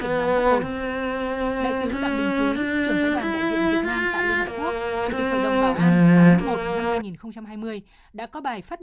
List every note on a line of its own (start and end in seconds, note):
0.00 0.62 B3
0.62 1.89 C4
1.92 2.55 C#4
2.55 3.19 D4
3.21 3.84 E4
3.84 4.47 F4
4.47 5.10 A#3
5.11 5.75 C4
5.77 6.39 F3
6.39 7.01 A#3